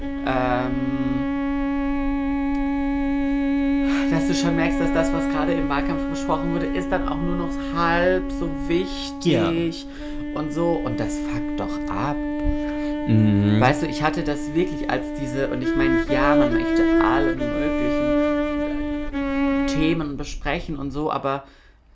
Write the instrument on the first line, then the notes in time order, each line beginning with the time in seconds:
viola
0.00 C#4
9.97 D4
15.62 E4
16.08 D4
16.50 E4
17.38 D4
19.11 C#4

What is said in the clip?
Ähm, dass du schon merkst, dass das, was gerade im Wahlkampf besprochen wurde, ist dann auch nur noch halb so wichtig und so. Und das fuckt doch ab. Weißt du, ich hatte das wirklich als diese, und ich meine, ja, man möchte alle möglichen äh, Themen besprechen und so, aber,